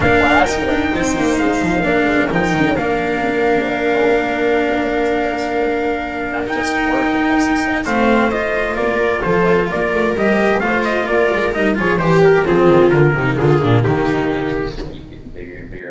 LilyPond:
<<
  \new Staff \with { instrumentName = "trumpet" } { \time 4/4 \tempo 4 = 130 f''4 g''2 f''4~ | f''4 g''4 f''2~ | f''1~ | f''2 g''2~ |
g''4 f''4 dis''4 d''4 | c''4 d''4 dis''4 f''8 dis''8 | d''4 dis''8 cis''8 c''8 ais'8 gis'4 | ais'4 gis'4 g'2 | }
  \new Staff \with { instrumentName = "viola" } { \time 4/4 ais'2 c''2 | ais'1~ | ais'1~ | ais'1~ |
ais'4 c''2 ais'4 | a'4 ais'2 c''4 | ais'4. gis'8 g'4 f'4~ | f'8 dis'8 f'8 d'8 dis'2 | }
  \new Staff \with { instrumentName = "cello" } { \time 4/4 d'4 dis'2. | d'4 dis'4 d'2~ | d'1~ | d'2 dis'2~ |
dis'4 c'4 f'2~ | f'2 g'4 f'4~ | f'4 dis'8 f'8 g'4 c'4 | ais1 | }
  \new Staff \with { instrumentName = "double bass" } { \time 4/4 ais4 dis'8 d'8 c'8 ais8 gis8 f8 | ais8 gis8 f8 dis8 ais2~ | ais1~ | ais2 dis'2~ |
dis'4 a2 ais4 | f4 ais8 a8 g4 a4 | ais8 gis8 g8 f8 e4 f8 dis8 | d8 c8 d8 ais,8 dis2 | }
>>